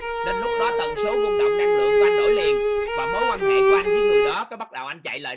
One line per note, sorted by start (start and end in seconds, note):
0.00 0.95 A#4
0.95 2.86 G#4
2.86 3.35 A#4
3.40 3.84 G4
3.84 4.32 G#4